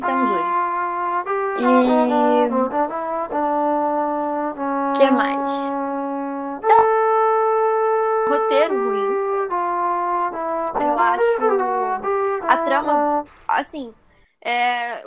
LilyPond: \new Staff \with { instrumentName = "trombone" } { \time 4/4 \tempo 4 = 145 f'2. g'4 | f'8 dis'8 d'4 c'8 d'8 e'4 | d'2. cis'4~ | cis'1 |
a'1~ | a'4 g'2 f'4~ | f'4 e'4 d'8 f'8 ais'8 a'16 g'16 | fis'4 g'4 e'4 d'4 | }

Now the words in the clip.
temos hoje. E que mais? Lá. Roteiro ruim. Eu acho a trama assim, é